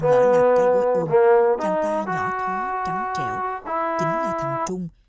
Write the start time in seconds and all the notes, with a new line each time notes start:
0.01 B3
1.09 A#3
1.58 D#4
2.06 F#4
3.66 E4